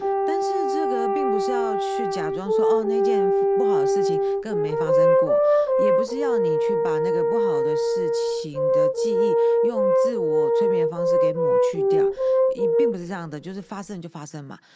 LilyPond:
\new Staff \with { instrumentName = "horn" } { \time 4/4 \tempo 4 = 148 g'1~ | g'2 a'4 g'4~ | g'2. gis'8 ais'8 | c''4 d''4 c''4 ais'4~ |
ais'1~ | ais'4 c''4 ais'2 | c''4 ais'2 c''4 | b'4 g'4 c''4 ais'4 | }